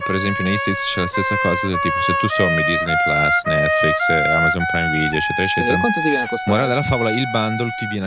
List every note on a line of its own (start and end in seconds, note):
0.00 1.12 C#5
1.12 1.69 C5
1.72 2.29 C#5
2.29 2.86 D#5
2.86 3.44 F5
3.44 3.99 D#5
3.99 4.56 F5
4.58 5.12 F#5
5.12 6.25 G#5
6.25 7.97 F#5